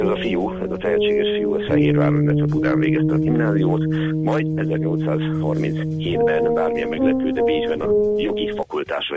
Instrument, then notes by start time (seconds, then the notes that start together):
tuba
0.00 F#3
0.83 G#3
1.68 D3
2.50 D#3
6.13 A#3
6.97 C4
7.36 A#3
7.83 G#3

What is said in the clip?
ez a fiú, ez a tehetséges fiú, ez Fehérváron, illetve Budán végezte a gimnáziumot, majd 1837-ben, bármilyen meglepő, de Bécsben a jogi fakultásra